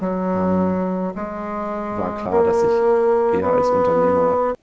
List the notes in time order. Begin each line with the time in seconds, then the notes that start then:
0.00 F#3
1.15 G#3
2.31 A#3
3.41 B3